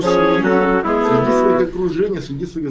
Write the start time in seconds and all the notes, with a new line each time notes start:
0.00 F3 C#4 G#4 C#5
0.43 F#3 F#4 A4
0.83 G#3 B3 E4 G#4
1.02 A3
1.22 B3 F#4